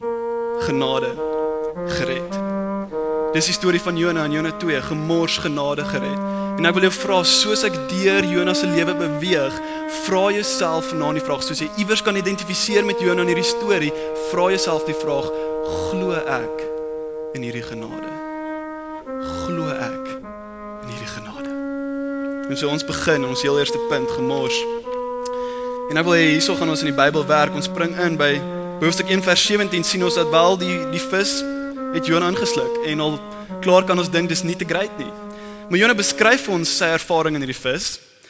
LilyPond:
\new Staff \with { instrumentName = "bassoon" } { \time 4/4 \tempo 4 = 52 ais4 dis8 f8 g8 dis8 gis4~ | gis4 g4 c'4 d'4 | dis'4 c'4 gis4 ais4 | dis2.~ dis8 dis'8~ |
dis'8 c'4 gis4 cis'4. | b8 ais4 b4 cis'4 fis8~ | fis8 f8 fis8 gis8 ais8 c'8 cis'8 c'8 | ais8 gis8 fis4 gis4 cis4 | }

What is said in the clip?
genade, gered. Dis die storie van Jona in Jona 2, gemors, genade, gered. En ek wil jou vra, soos ek deur Jona se lewe beweeg, vra jouself vanaand die vraag, soos jy iewers kan identifiseer met Jona in hierdie storie, vra jouself die vraag, glo ek in hierdie genade? Glo ek in hierdie genade? En so ons begin, ons heel eerste punt, gemors. En ek wil hê hierso gaan ons in die Bybel werk. Ons spring in by hoofstuk 1 vers 17 sien ons dat wel die die vis het Jona ingesluk en al klaar kan ons dink dis nie te great nie. Maar Jona beskryf ons sy ervaring in hierdie vis.